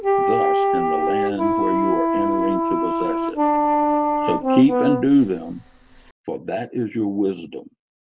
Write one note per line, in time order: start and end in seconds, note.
0.00 1.32 G4
1.33 3.31 E4
3.32 4.41 D4
4.41 4.63 C4
4.65 5.10 B3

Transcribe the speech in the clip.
thus in the land where you are entering to possess it. So keep and do them, for that is your wisdom